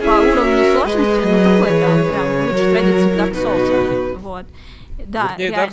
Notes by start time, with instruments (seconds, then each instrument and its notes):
0.00 cello C#4, viola E4, violin G#4 E5
0.40 viola F#4, violin A#4
0.84 cello G#3, viola G#4, violin B4 D#5
1.22 cello F#3
1.66 cello E3, violin C#5
2.10 cello C#3
2.50 cello F#3, viola F#4, violin A#4
3.14 viola E4
3.31 cello B2, viola D#4, violin F#4 B4